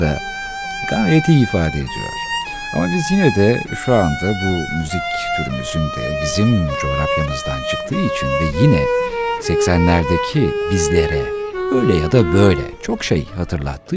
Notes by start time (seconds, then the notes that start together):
0.00 G5
1.86 A#5
2.45 G#5
3.67 F#5
4.89 F5
5.49 D#5
6.69 C#5
7.27 D#5
7.91 C#5
8.52 B4
9.10 A#4
9.44 G#4
9.71 A#4
10.01 B4
10.34 G#4
11.53 F#4
12.12 F4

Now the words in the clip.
da gayet iyi ifade ediyor. Ama biz yine de şu anda bu müzik türümüzün de bizim coğrafyamızdan çıktığı için ve yine 80'lerdeki bizlere öyle ya da böyle çok şey hatırlattığı